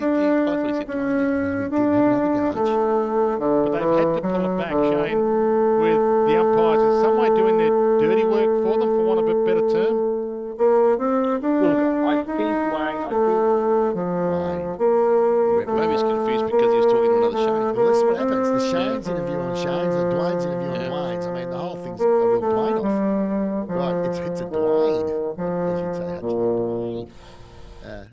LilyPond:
\new Staff \with { instrumentName = "bassoon" } { \time 4/4 \tempo 4 = 71 d'4 cis'4 d'4 a4 | d8 e8 fis8 d8 a2~ | a1~ | a8 ais8 c'8 d'4 dis'4 a8~ |
a8 f4 ais4 a4 ais8~ | ais8 a8 ais8 c'4 f4.~ | f2 ais8 a8 g4 | f4 dis4 f4 ais,4 | }